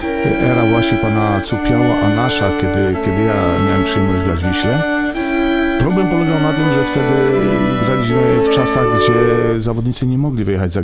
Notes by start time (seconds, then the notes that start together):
0.00 C#4 E4 A#4 G5
0.39 A4
1.48 D4 F#5
2.18 D3
2.91 A3 C#4 E5
4.41 D4 F#5
5.14 C#4 E4 G5
5.86 D4 F#5
6.23 C#4
6.57 B3 B4
6.96 A3
7.32 G3 E5
8.07 A3 C#4 A4
8.45 D5
8.78 D3 F#4